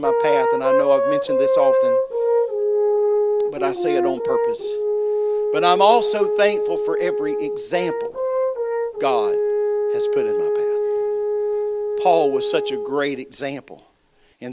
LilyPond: \new Staff \with { instrumentName = "horn" } { \time 4/4 \tempo 4 = 144 ais'4. c''8 cis''4 c''4~ | c''4 ais'4 gis'2~ | gis'8 fis'8 f'4 ais'4 gis'4~ | gis'1~ |
gis'2~ gis'8 ais'4 c''8~ | c''8 ais'4 gis'2~ gis'8~ | gis'1~ | gis'1 | }